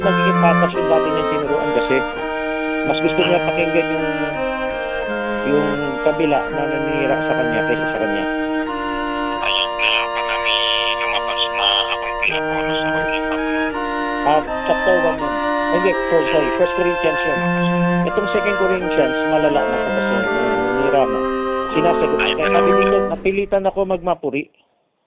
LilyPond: <<
  \new Staff \with { instrumentName = "oboe" } { \time 4/4 \tempo 4 = 83 c''8 d''8 dis''4 f''4 g''4~ | g''2. f''4~ | f''4 g''2. | ais''1~ |
ais''4 g''4. gis''8 ais''4 | a''4 ais''2 a''4~ | a''4 f''4 g''4 f''4~ | f''4 dis''2 d''4 | }
  \new Staff \with { instrumentName = "clarinet" } { \time 4/4 a'4 g'8 a'8 ais'2~ | ais'2 c''2 | ais'1~ | ais'4 d''2.~ |
d''4 ais'2. | dis''4 d''4 c''2~ | c''4 d''4 ais'4 c''4 | g'2 fis'4 g'4 | }
  \new Staff \with { instrumentName = "trombone" } { \time 4/4 f'4 dis'4 d'4 dis'4~ | dis'1 | d'4 dis'2. | f'1~ |
f'4 dis'2 f'4 | dis'4 f'4 g'4 f'4~ | f'2 dis'2 | d'4 c'4 a4 b4 | }
  \new Staff \with { instrumentName = "cello" } { \time 4/4 f4 c'4 ais4 dis'4 | dis4 dis'8 d'8 c'8 ais8 gis4 | ais4 dis2 dis'4 | d'4 ais2.~ |
ais4 dis4 dis'4 d'4 | c'4 d'4 e'4 f'4 | f4 ais4 dis'4 a8 g8 | a8 b8 c'2 g4 | }
>>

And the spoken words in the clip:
nagiging patas yung dati niyang tinuruan kasi mas gusto niya pakinggan yung yung kabila na naninira sa kanya kaysa sa kanya. Ayan, kaya pala may lumabas na ako'y kay Apollos, ako'y kay Pablo. Ah, chapter 1 yun. Ay, hindi, first, sorry, first Corinthians yun. Na. Itong second Corinthians, malala na to kasi may naninira na. Sinasagot. Kaya sabi dito, napilitan ako magmapuri.